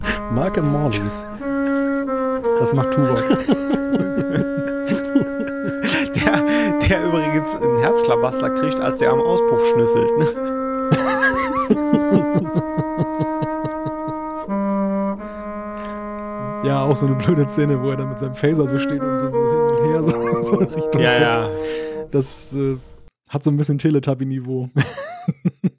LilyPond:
\new Staff \with { instrumentName = "bassoon" } { \time 4/4 \tempo 4 = 87 gis2 cis'4 c'8 ais8 | c'4 cis'2.~ | cis'4 d'4 dis'4 ais4 | c'4 ais2 c'4~ |
c'4 d'4 dis'2~ | dis'4 g4 gis2~ | gis2. cis'8 c'8 | ais4 ais,4 dis2 | }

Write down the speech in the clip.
Marke Morleys. Das macht Tuvok. Der, der übrigens einen Herzklabaster kriegt, als der am Auspuff schnüffelt, ne? ja, auch so eine blöde Szene, wo er dann mit seinem Phaser so steht und so, so hin und her, so, so Richtung Ja, Deck. ja. Das äh, hat so ein bisschen Teletubby-Niveau.